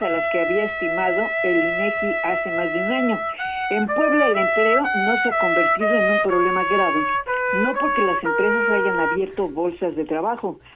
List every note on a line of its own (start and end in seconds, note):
0.00 3.38 E5
3.38 3.86 F#5
3.87 4.34 D5
4.34 4.82 E5
4.83 5.31 F#5
5.31 5.79 E5
5.80 6.28 D#5
6.29 7.25 C#5
7.26 7.74 B4
7.74 8.23 C#5
8.24 9.21 A#4